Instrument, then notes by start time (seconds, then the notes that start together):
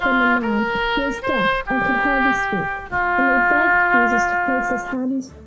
oboe
0.00 F4
0.42 A#4
1.22 C5
1.66 G4
2.89 F4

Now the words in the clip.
him a man who was deaf and could hardly speak, and they begged Jesus to place his hands